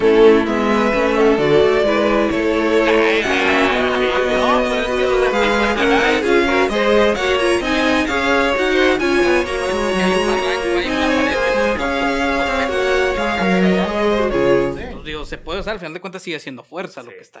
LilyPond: <<
  \new Staff \with { instrumentName = "violin" } { \time 4/4 \tempo 4 = 130 a'4 e''2 d''4~ | d''4 cis''2 fis''8 e''8 | dis''2.~ dis''8 f''8~ | f''8 fis''4 f''4 dis''4 fis''8 |
ais''8 gis''4 f''4 fis''4 gis''8~ | gis''8 ais''2. gis''8~ | gis''4. f''2 fis''8~ | fis''8 f''4 dis''4. cis''4 | }
  \new Staff \with { instrumentName = "violin" } { \time 4/4 e'4. b'4 a'4. | b'4 a'2 fis'4~ | fis'2~ fis'8 b'4.~ | b'8 ais'4 gis'8 ais'8 c''4 cis''8~ |
cis''8 dis''4 cis''4. c''8 cis''8~ | cis''2.~ cis''8 dis''8 | cis''8 c''4 cis''2~ cis''8~ | cis''2~ cis''8 c''8 gis'4 | }
  \new Staff \with { instrumentName = "viola" } { \time 4/4 cis'4 b4 cis'4 fis'4 | e'2. cis'4 | b2~ b8 fis'4 gis'8~ | gis'8 cis'8 dis'8 f'8 fis'8 gis'4 fis'8 |
f'8 dis'4 gis'4 fis'4 f'8~ | f'8 fis'2~ fis'8 f'8 dis'8~ | dis'8 gis'2. fis'8~ | fis'8 gis'8 ais'4 gis'8. fis'16 f'4 | }
  \new Staff \with { instrumentName = "cello" } { \time 4/4 a4 gis4 a4 d8 a8 | gis4 a2 ais4 | b2. ais8 gis8~ | gis8 ais8 c'8 cis'4 gis4 ais8~ |
ais8 c'4 cis'4 dis'4 cis'8 | b8 ais8 gis8 fis8 gis8 ais4 c'8~ | c'8 ais8 gis8 cis'4. c'8 ais8~ | ais8 gis8 fis4 gis4 cis4 | }
>>